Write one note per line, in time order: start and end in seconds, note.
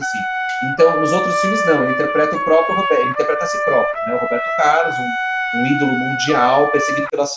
0.00 0.77 F#5
0.77 2.34 D5
2.34 3.13 C#5
3.15 3.94 D5
3.94 4.72 E5
4.72 6.28 F#5
6.28 7.07 D5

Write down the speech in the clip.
assim. Então, nos outros filmes, não, ele interpreta o próprio Roberto, ele interpreta a si próprio, né? O Roberto Carlos, um, um ídolo mundial perseguido pelas